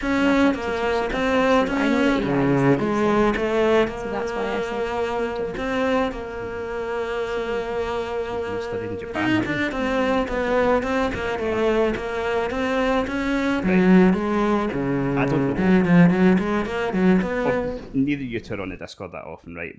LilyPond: \new Staff \with { instrumentName = "cello" } { \time 4/4 \tempo 4 = 108 cis'4 ais4 c'4 cis'4 | cis4 gis4 a4 ais4~ | ais2 c'4 ais4~ | ais1~ |
ais8 dis'8 d'8 c'4 b4 c'8 | ais8 a4 ais4 c'4 cis'8~ | cis'8 fis4 gis4 cis4. | fis8 f8 fis8 gis8 ais8 fis8 b4 | }